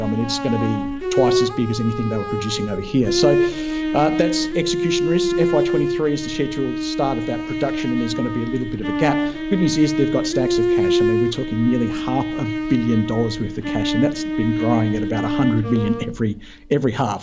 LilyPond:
\new Staff \with { instrumentName = "viola" } { \time 4/4 \tempo 4 = 119 cis'2 fis'4 gis'4~ | gis'2 f'4 dis'4~ | dis'4 f'2. | dis'1~ |
dis'4. d'4 dis'4.~ | dis'8 f'2 dis'4.~ | dis'2. d'4 | dis'2 d'4 ais4 | }